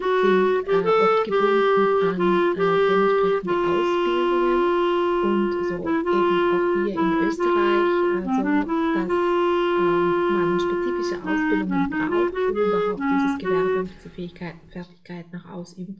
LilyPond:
\new Staff \with { instrumentName = "clarinet" } { \time 4/4 \tempo 4 = 139 fis'4. g'8 a'4 g'4~ | g'4 f'4 g'2 | f'1~ | f'4. e'8 f'2 |
e'4 f'2 c'8 d'8 | e'4 f'2.~ | f'2 dis'4 cis'8 dis'8 | f'8 fis'8 gis'4 cis'4 fis'4 | }